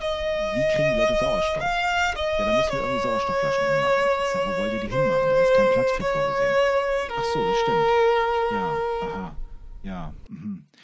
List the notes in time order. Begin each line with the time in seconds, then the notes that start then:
0.00 D#5
1.60 F5
2.15 D#5
2.69 C#5
4.90 C5
6.00 C#5
7.09 A#4